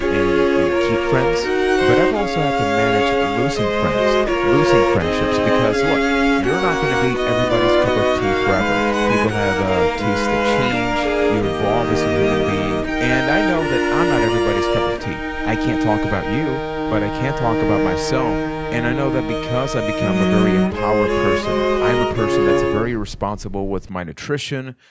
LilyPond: <<
  \new Staff \with { instrumentName = "violin" } { \time 4/4 \tempo 4 = 84 cis''2 fis''4 f''4~ | f''4 dis''4 cis''4 dis''4 | f''4 fis''4 dis''8 d''8 dis''8 f''8~ | f''8 fis''16 gis''16 fis''8 f''2~ f''8 |
dis''2 g''4 ais''4~ | ais''4 g''2.~ | g''2. dis''4~ | dis''4 c''8 cis''8 dis''4 cis''4 | }
  \new Staff \with { instrumentName = "violin" } { \time 4/4 gis'4 ais'4. c''8 cis''4~ | cis''4 c''4 ais'4 gis'4~ | gis'4 fis'4. f'8 fis'4 | b'4 ais'4 b'4 ais'8 gis'8 |
g'2 ais'2 | d''4 ais'2.~ | ais'1~ | ais'4 gis'4 c''8 ais'8 gis'4 | }
  \new Staff \with { instrumentName = "viola" } { \time 4/4 f'2 fis'4 gis'4~ | gis'4. fis'8 f'4 dis'4 | cis'2 dis'2~ | dis'2. d'4 |
ais2 dis'4 f'4~ | f'4 dis'2.~ | dis'1~ | dis'4. f'8 fis'4 f'4 | }
  \new Staff \with { instrumentName = "cello" } { \time 4/4 cis'4 ais4 dis'4 cis'4~ | cis'4 gis4 ais4 c'4 | cis'4 ais4 b4. ais8 | gis4 ais4 gis4 ais4 |
dis2 dis'4 d'4 | ais4 dis'2 dis4~ | dis1 | fis4 gis2 cis4 | }
>>